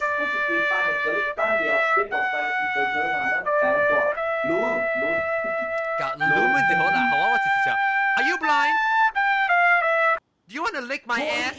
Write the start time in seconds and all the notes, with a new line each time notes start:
0.00 D5
1.37 E5
2.10 F#5
3.44 D5
4.15 E5
6.19 G5
8.41 A5
9.14 G5
9.49 F5
9.81 E5